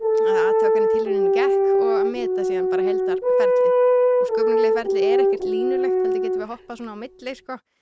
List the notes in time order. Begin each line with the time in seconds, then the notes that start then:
0.00 A4
1.05 G4
2.15 F#4
3.22 B4
4.29 A4
4.84 G4
5.39 F#4